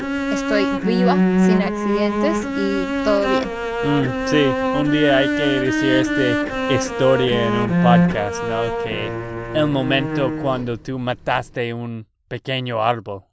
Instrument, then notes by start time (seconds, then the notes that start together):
cello
0.00 C#4
0.82 F#3
1.62 G#3
2.42 C#4
3.22 C4
3.42 A#3
4.05 C4
4.85 D4
5.66 D#4
6.05 D4
6.49 C4
6.86 A#3
7.29 G#3
7.68 F3
8.12 A#3
8.91 A#2
9.73 D#3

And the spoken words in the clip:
estoy viva, sin accidentes y todo bien. Mm, sí, un día hay que decir esta historia en un podcast, ¿no? Que el momento cuando tú mataste un pequeño árbol.